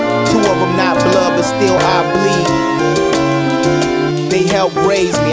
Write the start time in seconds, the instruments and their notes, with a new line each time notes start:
0.00 tuba C#4, trombone F4, horn G#4, trumpet F5
0.37 horn A#4, trumpet G5
0.71 tuba C4, horn C5, trumpet G#5
1.38 trombone E4, trumpet G5
1.76 tuba A#3
2.07 tuba G#3, trombone F4, trumpet G#5
2.43 trumpet A#5
2.77 tuba A#3, horn C#5, trumpet G5
3.43 tuba C4, trombone E4, horn C5
3.77 horn G4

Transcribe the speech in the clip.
Two of them not blood, but still I bleed. They helped raise me.